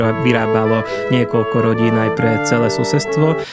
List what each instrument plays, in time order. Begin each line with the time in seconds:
0.00 tuba A2, trombone E4, horn A4, trumpet C#5
0.43 tuba A3
0.64 trumpet D5
0.84 tuba G#3, horn B4, trumpet E5
1.30 tuba A3, horn A4, trumpet C#5
1.72 tuba F3, trombone A3, trumpet D5
1.94 tuba E3
2.16 tuba D3, trombone D4, trumpet F5
2.59 tuba G3, horn A#4, trumpet E5
3.03 tuba A3, trombone C#4, horn A4
3.25 horn G4